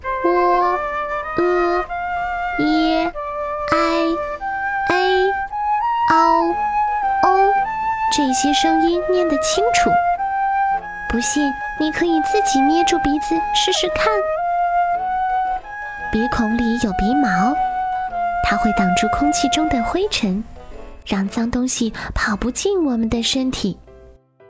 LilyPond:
\new Staff \with { instrumentName = "flute" } { \time 4/4 \tempo 4 = 96 c''4 d''4 dis''4 f''4~ | f''4 d''2 g''4~ | g''8. gis''8 ais''4 gis''4 g''8.~ | g''16 a''4 g''4 dis''4 f''8.~ |
f''16 g''4 gis''2 g''8.~ | g''4 gis''4 dis''4 f''4 | fis''4 gis''2 fis''4~ | fis''4 f''2. | }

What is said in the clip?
喔、e i a o o 这些声音念得清楚。不信，你可以自己捏住鼻子试试看。鼻孔里有鼻毛，它会挡住空气中的灰尘，让脏东西跑不进我们的身体。